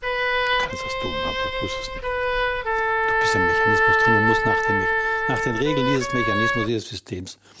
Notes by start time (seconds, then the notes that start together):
0.02 B4
0.68 C5
2.02 B4
2.65 A4
5.65 B4
6.00 C#5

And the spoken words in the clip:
du kannst das tun, aber du tust es nicht. Du bist im Mechanismus drin und musst nach, dem, nach den Regeln dieses Mechanismus, dieses Systems,